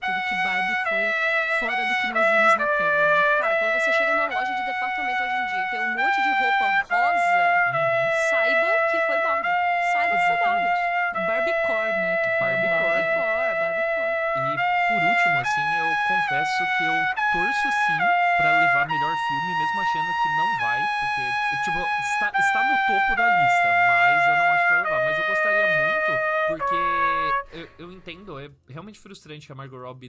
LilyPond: \new Staff \with { instrumentName = "trumpet" } { \time 4/4 \tempo 4 = 70 fis''4 e''4 fis''8 e''8 d''4 | e''4 fis''2 g''4 | f''4 e''2 f''4~ | f''4 e''2.~ |
e''4 f''4 gis''4 fis''4 | gis''4 f''4 ais''2 | gis''2 g''4 f''4~ | f''4 dis''2 cis''4 | }